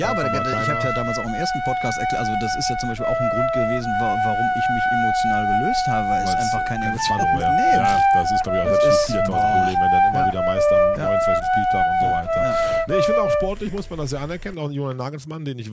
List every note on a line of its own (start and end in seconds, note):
0.00 1.26 E5
1.26 2.95 F#5
2.96 3.80 E5
3.80 6.74 F#5
6.74 6.95 G5
6.96 7.17 A5
7.17 7.38 G5
7.39 7.81 F#5
7.81 8.22 G5
8.22 8.43 F#5
8.46 8.64 E5
8.64 9.06 D5
9.08 9.29 E5
9.30 9.72 F#5
9.72 10.11 G5
10.11 10.32 F#5
10.34 10.54 E5
10.54 10.97 D5
11.01 11.40 E5
11.40 12.24 F#5
12.25 12.88 E5
12.88 13.52 D5